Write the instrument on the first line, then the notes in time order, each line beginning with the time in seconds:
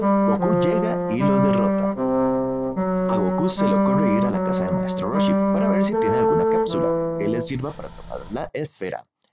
bassoon
0.00 G3
0.38 F3
1.18 G3
1.94 C3
2.75 F#3
3.56 G3
4.32 F#3
5.12 G3
5.91 A3
6.67 E3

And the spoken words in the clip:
Goku llega y los derrota. A Goku se le ocurre ir a la casa del maestro Roshi para ver si tiene alguna cápsula que le sirva para tomar la esfera.